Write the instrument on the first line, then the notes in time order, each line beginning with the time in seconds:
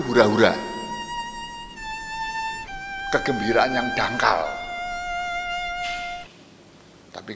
violin
0.00 A#5
1.75 A5
2.67 G5
4.44 F5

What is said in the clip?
hura-hura. Kegembiraan yang dangkal. Tapi